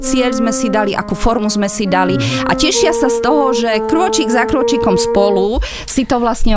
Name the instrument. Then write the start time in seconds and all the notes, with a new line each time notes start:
bassoon
0.00 C4
0.91 G#3
1.82 C#4
2.28 C4
2.72 A#3
3.65 A3
4.56 A#3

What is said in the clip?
cieľ sme si dali, akú formu sme si dali a tešia sa z toho, že krôčik za krôčikom spolu si to vlastne